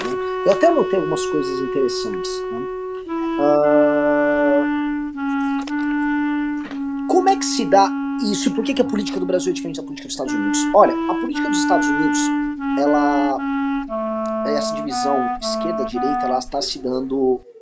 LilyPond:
\new Staff \with { instrumentName = "clarinet" } { \time 4/4 \tempo 4 = 117 fis'1~ | fis'2 e'4 d'4~ | d'2 cis'4 d'4~ | d'4 cis'2.~ |
cis'1 | d'4 e'4 d'2~ | d'8 cis'8 d'4 cis'4 a4~ | a4 b4 a4 b4 | }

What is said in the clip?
Né? Eu até anotei algumas coisas interessantes. Né? Uh... Como é que se dá isso e por que, que a política do Brasil é diferente da política dos Estados Unidos? Olha, a política dos Estados Unidos ela essa divisão esquerda-direita ela está se dando